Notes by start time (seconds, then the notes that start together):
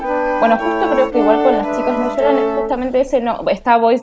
0.00 B3 D4 B4 G5
0.57 A3 E4 C#5
1.10 D4 A4 F#5
1.63 G#3 B4 E5
2.18 A3 C#4 A4